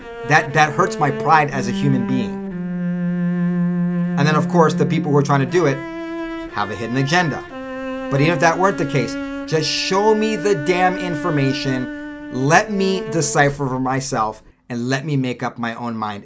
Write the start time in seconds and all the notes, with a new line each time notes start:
0.00 A#3
0.49 A3
1.52 G3
2.50 F3
5.49 E4
6.50 F4
7.50 C4
8.50 C#4
9.48 D4
12.50 A3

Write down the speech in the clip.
That that hurts my pride as a human being. And then, of course, the people who are trying to do it have a hidden agenda. But even if that weren't the case, just show me the damn information. Let me decipher for myself and let me make up my own mind.